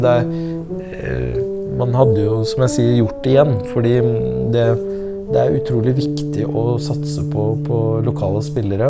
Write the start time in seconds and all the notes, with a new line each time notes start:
0.00 E3
0.68 F#3
1.31 G3
1.99 A3
2.64 D4
2.97 C#4
3.30 B3
3.94 A3
4.62 G3
5.26 A3
5.93 D3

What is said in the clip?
det er eh, Man hadde jo, som jeg sier, gjort det igjen. Fordi det, det er utrolig viktig å satse på, på lokale spillere